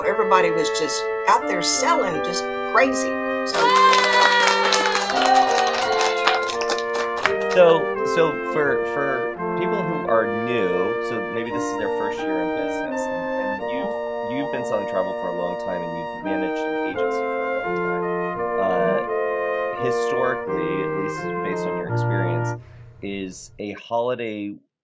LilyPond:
<<
  \new Staff \with { instrumentName = "trumpet" } { \time 4/4 \tempo 4 = 85 e''2 f''4 g''4 | dis''4 d''2~ d''16 dis''8.~ | dis''16 f''4 d''4 dis''8 d''8 c''8.~ | c''16 d''4 c''4 d''4.~ d''16~ |
d''16 ais''4 g''4 a''4 ais''8.~ | ais''2. g''4 | f''4. dis''8 d''4 dis''4 | d''4 c''2 ais'4 | }
  \new Staff \with { instrumentName = "horn" } { \time 4/4 cis''2 d''2 | c''4 b'2~ b'16 c''8.~ | c''4~ c''16 ais'4 g'4. f'16~ | f'1~ |
f'16 ais'2 c''4 d''8.~ | d''2. ais'4 | c''4 a'4 ais'4 c''4 | ais'2 a'4 f'4 | }
  \new Staff \with { instrumentName = "trombone" } { \time 4/4 a'2. g'4~ | g'1~ | g'16 f'2 ais4 c'8.~ | c'16 ais4 a4 ais4.~ ais16~ |
ais16 f'8 d'8 dis'2 f'8.~ | f'2. dis'4 | c'4 f'2.~ | f'4 g'4 f'8 dis'8 d'4 | }
  \new Staff \with { instrumentName = "tuba" } { \time 4/4 a2 d'8 c'8 b4 | c'4 g2~ g16 c'8 ais16~ | ais16 a4 ais4 g4 a8.~ | a16 ais4 f4 ais4.~ ais16~ |
ais16 d'8 ais8 dis'8 d'8 c'4 ais8.~ | ais2. dis'4 | a4 f4 ais4 a4 | ais4 dis4 f4 ais,4 | }
>>